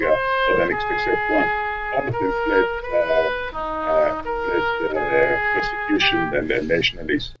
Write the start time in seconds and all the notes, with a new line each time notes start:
0.00 C5
0.71 G#4
2.12 A#4
2.82 B4
3.52 D#4
4.24 A#4
4.94 G#4
5.99 G4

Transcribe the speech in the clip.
uh, modernists except one, all of them fled um, uh, fled uh, persecution and nationalist